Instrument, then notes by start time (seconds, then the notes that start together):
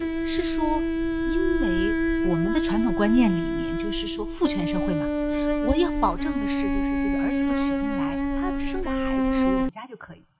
viola
0.00 E4
4.42 D4
6.16 C#4
8.85 C4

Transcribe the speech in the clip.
是说，因为我们的传统观念里面就是说父权社会嘛，我要保证的是，就是这个儿媳妇娶进来，她生的孩子属于我们家就可以，